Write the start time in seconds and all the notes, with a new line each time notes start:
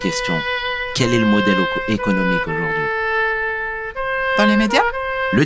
0.00 B4
0.98 C5
1.97 B4
2.47 A4
3.95 C5
4.68 A#4
4.92 C5